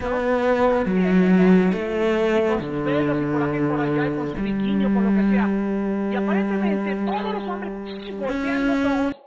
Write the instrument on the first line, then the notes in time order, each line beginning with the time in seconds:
cello
0.00 B3
0.85 F#3
1.72 A3
2.60 D3
4.36 G3
8.28 C#4